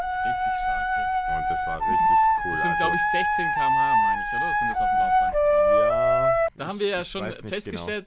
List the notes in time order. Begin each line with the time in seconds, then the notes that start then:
0.00 F#5
1.79 A5
2.37 G#5
3.55 A5
4.13 G#5
4.73 F#5
5.32 D5
5.89 E5